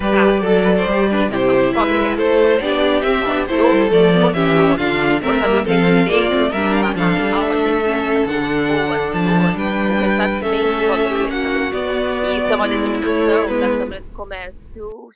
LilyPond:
<<
  \new Staff \with { instrumentName = "violin" } { \time 4/4 \tempo 4 = 138 d''2. c''4 | e''4 c''4 d''4 e''4 | c''4 d''4 e''4 f''4 | e''4 f''4 d''4 e''8 f''16 g''16 |
f''4 e''2 fis''4~ | fis''4 a''4 g''2 | e''2 fis''4 d''4~ | d''2 cis''4 b'4 | }
  \new Staff \with { instrumentName = "violin" } { \time 4/4 b'4 a'8 b'16 c''8. b'8 g'4 | b'4 a'4 g'2 | a'2 g'4 f'4 | ais'4 a'4 f'4 ais'4 |
a'1~ | a'2 b'2 | a'4. g'8 fis'2~ | fis'4 e'2. | }
  \new Staff \with { instrumentName = "viola" } { \time 4/4 g'4 a'4 g'8 d'8 e'4~ | e'2 d'4 c'8 d'8 | e'4 a8 b8 cis'4 d'4 | c'8 ais8 c'4 ais8 c'8 d'8. cis'16 |
d'2 cis'4 d'4~ | d'1 | cis'2. b4~ | b2 a4 b4 | }
  \new Staff \with { instrumentName = "cello" } { \time 4/4 g4 fis4 g4 c4 | gis4 a4 b4 c'8 b8 | a8 g8 f4 e4 d4 | a8 g8 f4 ais8 a8 g4 |
f8 g8 a2 d4~ | d4 f4 g2 | a2 ais4 b4~ | b4 gis4 a4 gis4 | }
>>